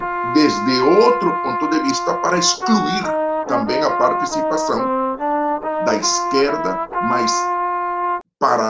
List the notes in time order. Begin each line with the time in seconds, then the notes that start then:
0.00 F4
2.61 F#4
3.03 D#4
3.47 C#4
3.66 D#4
3.87 F4
4.30 D#4
4.76 C4
5.18 D4
5.62 D#4
6.01 F4
6.46 E4
6.93 F4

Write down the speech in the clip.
desde outro ponto de vista para excluir também a participação da esquerda, mas para